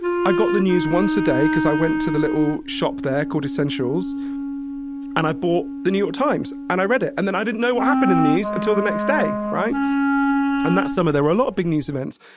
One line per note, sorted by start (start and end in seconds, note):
0.00 0.65 F4
0.65 2.58 D#4
2.58 7.74 C#4
7.74 8.39 C4
8.39 9.68 G#3
9.69 10.98 C#4